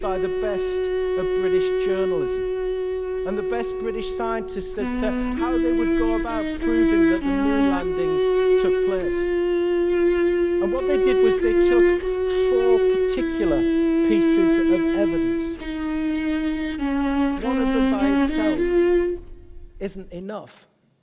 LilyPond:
\new Staff \with { instrumentName = "viola" } { \time 4/4 \tempo 4 = 100 fis'1~ | fis'1 | b4 e'4. dis'8 e'4 | cis'4 fis'2 f'4~ |
f'2 fis'4 f'4 | fis'2 e'2~ | e'2 dis'2 | cis'4 c'4 cis'8 dis'8 f'4 | }